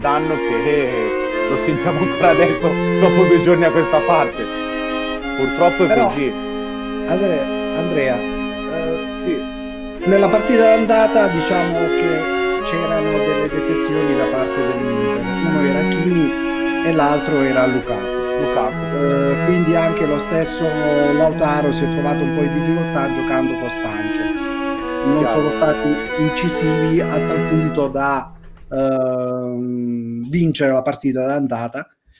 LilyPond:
<<
  \new Staff \with { instrumentName = "violin" } { \time 4/4 \tempo 4 = 69 ais'4 c''4 cis''4 c''4 | cis''4 dis''4 f''4 dis''4~ | dis''2.~ dis''8 f''8~ | f''8 fis''4 f''4 dis''4 cis''8~ |
cis''4. fis''4 gis''4 fis''8~ | fis''8 dis''4 e''2 fis''8~ | fis''8 gis''2.~ gis''8~ | gis''4 fis''2 e''4 | }
  \new Staff \with { instrumentName = "violin" } { \time 4/4 f'4 fis'8 f'4 g'8 a'4 | ais'4 gis'2.~ | gis'2.~ gis'8 c''8~ | c''8 ais'4 gis'8 cis''4 c''8 gis'8~ |
gis'8 fis'8 gis'8 ais'4 cis''4.~ | cis''8 b'2.~ b'8~ | b'1 | cis''2 b'8 a'8 gis'4 | }
  \new Staff \with { instrumentName = "viola" } { \time 4/4 cis'4 dis'4 cis'8 dis'8 f'4~ | f'4 dis'4 cis'4 c'4~ | c'2.~ c'8 f'8 | dis'8 cis'8 dis'8 f'8 fis'8 gis'4 e'8 |
dis'8 cis'2 e'4 cis'8~ | cis'8 fis'4 gis'2 dis'8~ | dis'8 e'2.~ e'8~ | e'2 dis'4 b4 | }
  \new Staff \with { instrumentName = "cello" } { \time 4/4 ais4. a8 ais,4 f4 | ais4 c'4 cis'4 gis4~ | gis2.~ gis8 a8~ | a8 ais8 c'8 cis'4 gis4 cis'8 |
b8 ais8 gis8 fis4 cis'4 ais8~ | ais8 b4 e4 gis4 b8~ | b8 e2 e'4 dis'8 | cis'8 b8 a4 b4 e4 | }
>>